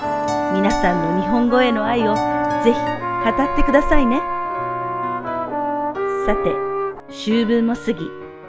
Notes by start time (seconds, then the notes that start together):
0.00 D4
1.47 C#4
1.99 D4
2.99 F4
5.23 E4
5.49 D4
5.95 G4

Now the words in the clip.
皆さんの日本語への愛をぜひ語ってくださいね。さて、秋分も過ぎ、